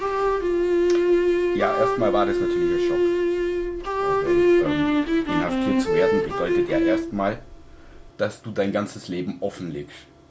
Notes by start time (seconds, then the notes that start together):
0.00 G4
0.41 F4
1.59 G4
1.99 F4
3.85 G4
4.25 F4
4.64 D4
5.07 E4
5.25 D4
5.47 C4
5.85 A4
6.30 G4
6.47 F4
6.70 E4